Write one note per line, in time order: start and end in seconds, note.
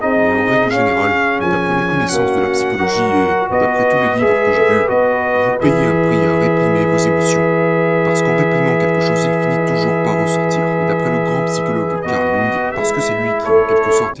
0.00 0.70 C4
0.00 0.70 D#4
0.00 2.09 G#4
0.00 0.70 D#5
0.70 1.40 C#4
0.70 2.78 C#4
0.70 1.39 F5
1.40 2.11 F3
1.40 2.08 G#5
2.08 2.79 A#3
2.08 2.79 F#4
2.08 3.48 F#5
2.78 3.49 F#3
2.78 4.17 F#4
2.78 3.49 A#4
3.49 4.19 B3
3.49 13.43 B4
3.49 4.18 D#5
4.18 4.54 G#3
4.18 4.87 G#4
4.18 4.88 E5
4.54 4.89 A3
4.87 5.59 B3
4.87 5.57 F#4
4.87 5.59 D#5
5.60 12.03 E3
5.60 12.05 G#4
5.60 12.01 E5
12.01 12.73 B3
12.01 12.75 F#4
12.01 12.71 D#5
12.71 13.44 G#3
12.71 14.14 E4
12.71 13.41 E5
13.43 14.14 A3
13.43 14.13 A4
13.43 14.14 C#5